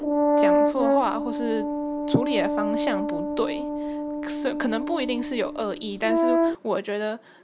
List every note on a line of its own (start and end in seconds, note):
0.00 0.75 D4
0.75 1.00 C#4
1.00 6.03 D4
6.03 6.54 E4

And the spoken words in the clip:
讲错话或是。处理的方向不对，是可能不一定是有恶意，但是我觉得，